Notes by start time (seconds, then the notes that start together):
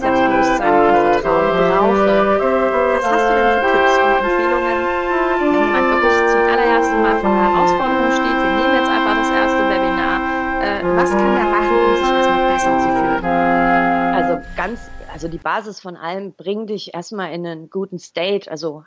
0.00 C3 E4 C5 G5
0.29 B4
0.58 D3 F4 A4 F5
0.93 B4
1.22 E3 G4 C5 E5
1.51 F3
1.79 G3 B4 D5
2.39 C4 C5 E5
2.71 B3
3.01 A3 A4 F5
3.60 E4 G4 G5
4.21 F4 A5
5.10 E4
5.38 D4 D5
5.72 C4
6.00 A#3 G5
6.61 E4 C5
6.89 A3
7.20 G3 F4 A5
7.54 F3
7.78 C4 E4 G5
10.79 F3 F4 G#5
11.09 G3 A#4
11.40 G#3 C5
11.68 A#3
12.00 C4 G5
12.60 C3 E4
12.94 A#4
13.20 F3 C4 G#4 F5